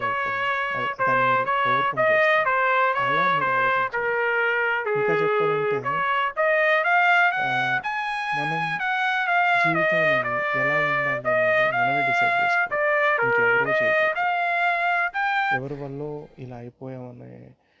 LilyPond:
\new Staff \with { instrumentName = "trumpet" } { \time 4/4 \tempo 4 = 123 cis''2 c''4 cis''4 | dis''4 c''4 cis''4 c''4 | ais'2 gis'2 | cis''4 dis''4 f''4 fis''4 |
gis''2 fis''4 f''4 | dis''4 d''2 dis''4 | f''2 d''4 ais'4 | dis''4 f''2 g''4 | }